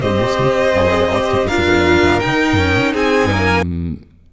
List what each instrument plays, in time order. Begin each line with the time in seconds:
0.00 cello C4, viola G4, violin C5 D#5
0.75 viola G#4
1.12 viola G4
1.47 cello D4, viola F4, violin A#4 F5
2.20 viola D#4, cello D#4, violin G5
2.57 cello C#4
2.92 cello C4, violin G#4 G#5
3.30 cello A#3, violin A#4